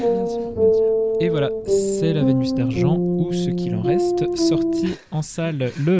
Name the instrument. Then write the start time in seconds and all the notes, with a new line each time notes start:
tuba
0.00 A#3
0.56 A3
1.66 G3
2.19 C4
2.74 F3
3.83 F4
4.36 E4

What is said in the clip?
Bien sûr, bien sûr. Et voilà, c'est la Vénus d'argent, ou ce qu'il en reste, sorti en salle le